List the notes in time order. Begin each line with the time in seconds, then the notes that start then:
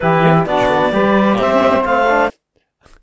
0.00 E3 E4 G4 B4
0.46 B3 D4 F#4 D5
0.91 G3 G4 B4
1.38 C4 C5 E5
1.81 A3 C4 F5
2.08 D4